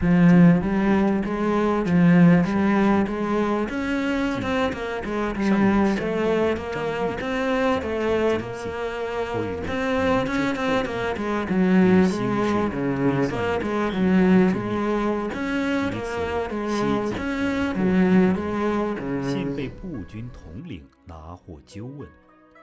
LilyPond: \new Staff \with { instrumentName = "cello" } { \time 4/4 \tempo 4 = 98 f4 g4 gis4 f4 | g4 gis4 cis'4~ cis'16 c'8 ais16~ | ais16 gis8 g4 a4 ais4 c'16~ | c'8. a4 ais2 c'16~ |
c'8. cis'8 c'8 ais8 gis8 fis4 gis16~ | gis8. cis4 ais8 gis8 fis4 gis16~ | gis4 cis'4 ais4 gis4 | cis'4 fis4 gis4 cis4 | }